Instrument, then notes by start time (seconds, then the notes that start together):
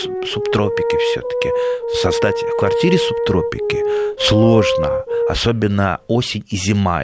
horn
0.00 F#4
0.31 G#4
0.60 A#4
1.21 B4
1.80 A#4
3.55 G#4
4.17 C5
5.07 A#4